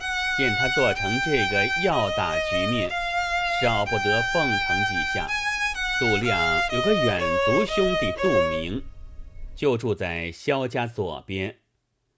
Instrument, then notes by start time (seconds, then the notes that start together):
violin
0.00 F#5
0.95 G5
1.91 D#5
2.89 F5
3.85 G5
5.27 G#5
5.74 F#5
6.24 F5
6.69 D#5
7.19 C#5
7.67 D#5
8.17 C#5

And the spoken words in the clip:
见他做成这个要打局面，少不得奉承几下。杜亮有个远族兄弟杜明，就住在萧家左边，